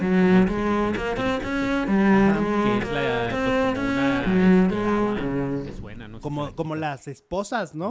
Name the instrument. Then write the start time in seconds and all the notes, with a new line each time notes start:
cello
0.00 F#3
0.47 G#3
0.96 A#3
1.16 C4
1.43 C#4
1.87 G3
2.34 G#3
2.83 A#3
3.30 C4
3.75 C#4
4.25 F#3
4.69 G#3
5.19 C#3